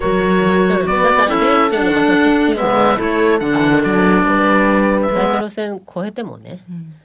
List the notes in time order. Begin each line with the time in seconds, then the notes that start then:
0.00 F#3 F#4 A#4 C#5
0.86 B3 B4 D5
1.27 C#4 E4 A4 E5
1.70 D4 F#5
2.55 G#3 B3 B4 E5
2.96 A3 E4 A4 C#5
3.39 D3 D4 F#5
3.84 F#3 D5
4.23 G3 B4
5.01 E5
5.10 G#3 B3